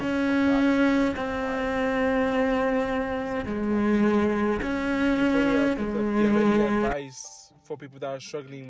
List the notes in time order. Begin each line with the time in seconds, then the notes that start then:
0.00 C#4
1.16 C4
3.45 G#3
4.62 C#4
5.76 G#3